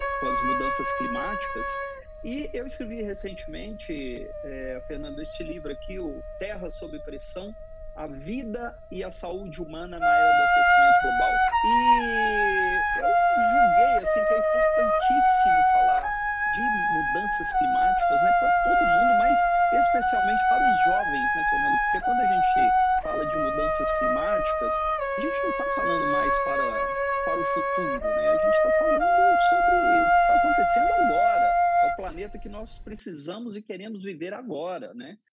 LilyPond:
\new Staff \with { instrumentName = "flute" } { \time 4/4 \tempo 4 = 60 cis''2 dis''2~ | dis''1~ | dis''2 f''4 fis''8 ais''8 | gis''4 f''4 dis''4 fis''4 |
gis''4. fis''8 f''2 | fis''4 gis''4 fis''4 dis''4~ | dis''4 cis''2. | dis''4 f''2. | }